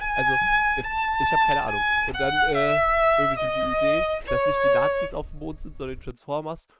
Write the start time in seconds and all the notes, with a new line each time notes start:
0.00 G#5
0.83 A5
1.67 G#5
2.14 F#5
2.54 E5
3.36 D#5
4.26 C#5